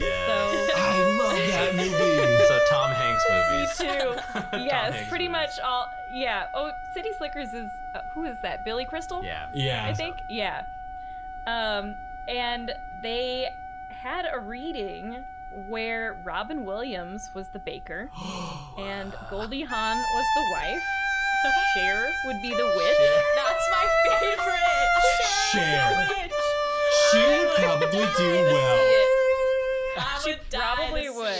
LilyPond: \new Staff \with { instrumentName = "violin" } { \time 4/4 \tempo 4 = 64 cis''2 d''4 e''4 | fis''1~ | fis''1~ | fis''1~ |
fis''1~ | fis''4 a''4 g''2 | d''4 e''4 f''4 g''4 | d''2 c''2 | }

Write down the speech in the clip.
Yes. So I love that movie. so Tom Hanks movies. me movies. too. Yes, pretty movies. much all. Yeah. Oh, City Slickers is uh, who is that? Billy Crystal. Yeah. yeah. I think. Yeah. Um, and they had a reading where Robin Williams was the baker and Goldie Hawn was the wife. Cher would be the witch. Shit. That's my favorite. Cher. Cher's the witch. She I would probably die do to well. see it. I She would die probably to would.